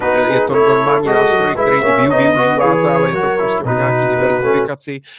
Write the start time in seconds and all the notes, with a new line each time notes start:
0.00 B3 D#4 F#4 B4
0.26 G#4
0.50 A3 E4 A4 C#5
1.04 G#3 F#4 D#5
1.30 F#3
1.54 G#3 E4 B4 E5
1.79 A#3 C#4 C#5
2.09 B3 D#4 D#5
2.33 F#4 B4
2.59 E3 G#4 C#5
3.12 F#3 F#4 A#4
3.38 E4
3.64 B2 D#4 F#4 B4
4.18 B3
4.42 A3 C#4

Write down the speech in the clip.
je to normální nástroj, který i vy využíváte, ale je to prostě o nějaký diverzifikaci.